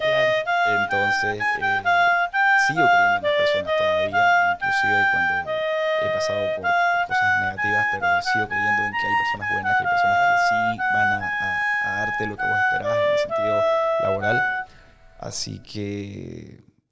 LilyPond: \new Staff \with { instrumentName = "clarinet" } { \time 4/4 \tempo 4 = 131 dis''4 f''4 g''4 gis''8 g''8 | f''4 g''4 f''4 d''4 | dis''4 f''4 g''2 | dis''2~ dis''8 f''4 fis''8~ |
fis''8 gis''4 f''8 fis''8 gis''4 ais''8~ | ais''8 gis''8 fis''8 f''2 fis''8~ | fis''8 gis''2~ gis''8 fis''4 | d''4 e''2 fis''4 | }